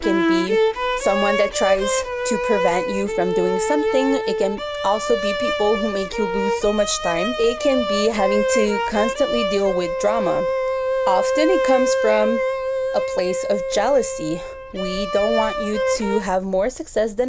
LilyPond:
\new Staff \with { instrumentName = "violin" } { \time 4/4 \tempo 4 = 118 e'4 a'8 b'8 cis''4 d''8 c''8 | b'2 a'2~ | a'4 d''2. | ais'4 dis''2 d''4 |
c''4 ais'8 c''8 d''4 c''4~ | c''1~ | c''1~ | c''4 d''2 c''8 ais'8 | }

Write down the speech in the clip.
can be someone that tries to prevent you from doing something. It can also be people who make you lose so much time. It can be having to constantly deal with drama. Often it comes from a place of jealousy. We don't want you to have more success than